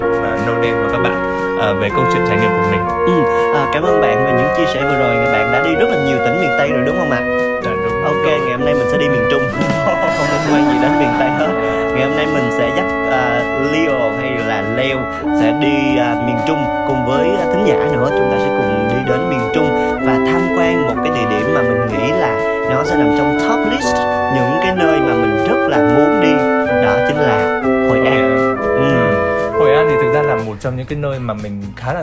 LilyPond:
<<
  \new Staff \with { instrumentName = "trumpet" } { \time 4/4 \tempo 4 = 63 ais'2 c''4 cis''4 | dis''4 f''4 fis''8 f''8 dis''4 | cis''4 d''4 e''4 fis''4 | e''1 |
fis''2. g''4 | fis''4 e''4 d''4 e''4 | fis''4 a''4 g''4 fis''4 | g''8 fis''8 e''4 d''4 c''4 | }
  \new Staff \with { instrumentName = "horn" } { \time 4/4 f'4 ais'4 a'4 ais'4 | c''4 cis''2~ cis''8 b'8 | ais'4 b'4 a'2~ | a'1~ |
a'2 b'2 | a'4 g'8 a'8 b'4 a'4~ | a'4 d''8 cis''8 e''16 b'16 cis''8 d''4~ | d''4 c''4 b'4 a'4 | }
  \new Staff \with { instrumentName = "trombone" } { \time 4/4 cis'2 f'2 | fis'4 gis'4 fis'2~ | fis'2 e'4 d'4 | cis'1 |
d'1 | c'8 d'8 e'4 fis'8 g'8 e'4 | d'8 e'8 fis'4 g'4 a'4 | b'8 a'8 g'4 e'2 | }
  \new Staff \with { instrumentName = "tuba" } { \time 4/4 ais4 fis4 f4 ais4 | gis8 fis8 cis'4 ais4 b4 | fis4 b4 cis'4 d'4 | a1 |
d'4 cis'4 b8 a8 g4 | a8 b8 c'4 b4 cis'4 | d'4 b4 e'4 d'8 c'8 | b4 c'4 gis4 a4 | }
>>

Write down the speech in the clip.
uh, No Name và các bạn ờ, về câu chuyện trải nghiệm của mình. Ừ, à, cảm ơn bạn về những chia sẻ vừa rồi Bạn đã đi rất là nhiều tỉnh miền Tây rồi đúng không ạ? Dạ đúng Ok, rồi. ngày hôm nay mình sẽ đi miền Trung Không liên quan gì đến miền Tây hết Dạ. Ngày hôm nay mình sẽ dắt à, Leo hay là Leo Sẽ đi à, miền Trung cùng với à, thính giả nữa Chúng ta sẽ cùng đi đến miền Trung Và tham quan một cái địa điểm mà mình nghĩ là Nó sẽ nằm trong top list Những cái nơi mà mình rất là muốn đi Đó chính là Hội Hội An? Ừ. Ừ. Hội An thì thực ra là một trong những cái nơi mà mình khá là